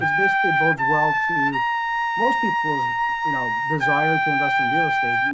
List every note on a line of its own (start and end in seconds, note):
0.00 0.76 G5
0.77 1.52 A5
1.52 3.79 A#5
3.79 5.31 G5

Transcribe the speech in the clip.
it's basically bodes well to most people's you know desire to invest in real estate.